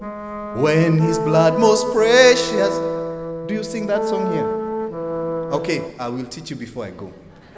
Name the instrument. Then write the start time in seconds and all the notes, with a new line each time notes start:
bassoon
0.00 G#3
0.97 A3
1.45 B3
1.96 E3
3.91 A3
4.89 E3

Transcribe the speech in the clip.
when his blood most precious. Do you sing that song here? Okay, I will teach you before I go.